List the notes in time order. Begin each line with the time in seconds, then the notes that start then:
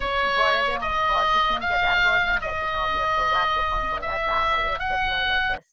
0.00 C#5
0.81 D#5
1.60 F5
2.41 D#5
4.01 E5
4.79 F#5